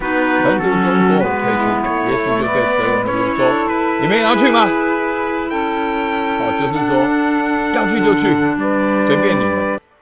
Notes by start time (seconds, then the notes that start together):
0.00 B3 D#4 F#4 B4
0.58 F#3 C#4 A4
1.19 G#3 B3 B4
1.52 E4
1.82 A3 C#5
2.14 A3
2.42 B3 B4 D5
2.77 G#3
3.06 C#4 E4 C#5
3.36 D4 A4
3.68 E4 B4
4.29 G#4
5.49 C#4 A4 G5
6.73 D4 F#5
7.97 D3
8.56 G3 B4 D5